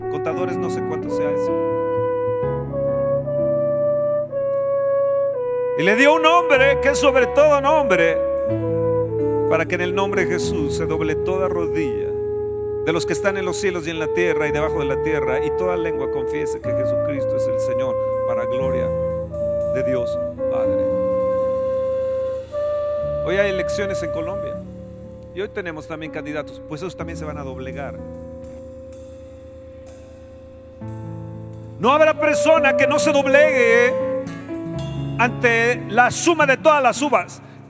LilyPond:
\new Staff \with { instrumentName = "horn" } { \time 4/4 \tempo 4 = 56 fis'4 b'4. cis''8 d''4 | cis''4 b'2 cis''4 | b'8 a'8 gis'2.~ | gis'4 a'2~ a'8 d''8 |
c''2 d''4 c''4~ | c''4 d''2 c''4~ | c''1~ | c''2 d''4 c''4 | }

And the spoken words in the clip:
Contadores, no sé cuánto sea eso. Y le dio un nombre que es sobre todo nombre, para que en el nombre de Jesús se doble toda rodilla de los que están en los cielos y en la tierra y debajo de la tierra, y toda lengua confiese que Jesucristo es el Señor, para gloria de Dios Padre. Hoy hay elecciones en Colombia y hoy tenemos también candidatos, pues esos también se van a doblegar. No habrá persona que no se doblegue ante la suma de todas las uvas.